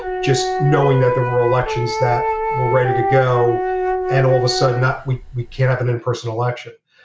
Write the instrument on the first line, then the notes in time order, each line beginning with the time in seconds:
flute
0.00 F#4
0.80 B4
1.65 A4
2.83 G4
3.25 F#4